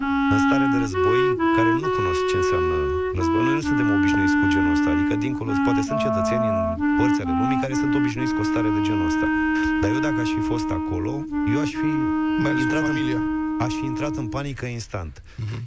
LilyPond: \new Staff \with { instrumentName = "clarinet" } { \time 4/4 \tempo 4 = 133 cis'2 fis'4 e'4 | fis'2. e'4 | d'1 | cis'4 a2 d'4 |
c'4 d'4 dis'2~ | dis'1~ | dis'4 d'4 dis'2~ | dis'1 | }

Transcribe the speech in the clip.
în stare de război care nu cunosc ce înseamnă război. Noi nu suntem obișnuiți cu genul ăsta. Adică, dincolo, poate sunt cetățeni în părți ale lumii care sunt obișnuiți cu o stare de genul ăsta. Dar eu, dacă aș fi fost acolo, eu aș fi Mai intrat cu familia. În, aș fi intrat în panică instant. Uh-huh.